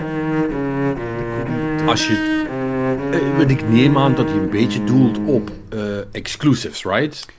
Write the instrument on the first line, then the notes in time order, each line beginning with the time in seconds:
cello
0.00 D#3
0.51 C#3
0.96 A#2
1.48 D#3
1.96 D#4
2.48 C3
2.98 C#3
3.49 D#3
4.49 G#2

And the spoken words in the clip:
de komende tijd. Als je... ik neem aan dat hij een beetje doelt op exclusives, right?